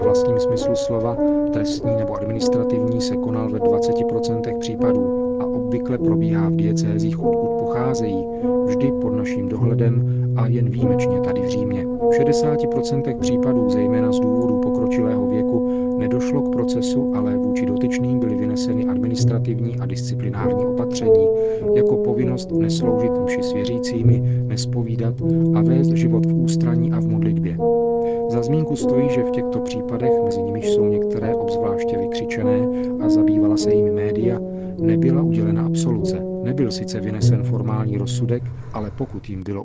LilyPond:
\new Staff \with { instrumentName = "tuba" } { \time 4/4 \tempo 4 = 50 b8 cis'8 d'8 cis'8 b4 ais4 | b4 e4 ais4 b4 | b,4 b4 ais4 b4~ | b1 |
b,4 b8 a8 gis8 fis16 e16 b4 | b,4 e2 ais4 | b4 ais8 gis8 ais4 b8 dis'8 | gis8 fis8 e4 fis4 b,4 | }